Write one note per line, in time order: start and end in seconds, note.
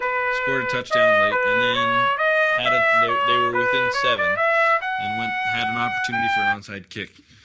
0.00 0.86 B4
0.90 1.31 D#5
1.31 1.74 B4
1.74 2.17 C#5
2.17 2.61 D#5
2.64 3.08 E5
3.08 3.52 C#5
3.53 3.93 B4
3.93 4.15 C#5
4.17 4.36 D5
4.36 4.80 E5
4.81 6.11 F#5
6.11 6.55 G5